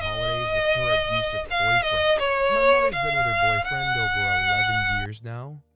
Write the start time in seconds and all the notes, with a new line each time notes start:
0.00 D#5
1.50 F5
1.82 D#5
2.19 C#5
2.91 F5
3.64 F#5